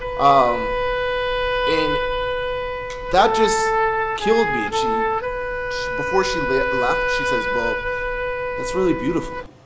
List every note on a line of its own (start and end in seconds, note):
0.00 3.16 B4
3.17 4.20 A4
4.20 4.71 G#4
4.71 5.22 A4
5.22 9.43 B4